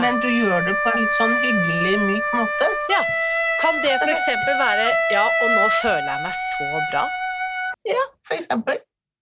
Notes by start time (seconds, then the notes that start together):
0.00 D5
2.89 E5
3.88 F#5
4.84 E5
5.80 F#5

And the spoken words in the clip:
men du gjør det på en litt sånn hyggelig, myk måte. Ja, kan det eksempel være Ja, og nå føler jeg meg så bra. For eksempel.